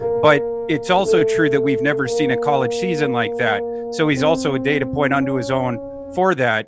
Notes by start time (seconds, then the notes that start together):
0.00 A#3
1.03 A3
2.04 A#3
4.15 C4
5.19 C#4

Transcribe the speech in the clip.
But it's also true that we've never seen a college season like that. So he's also a data point unto his own for that.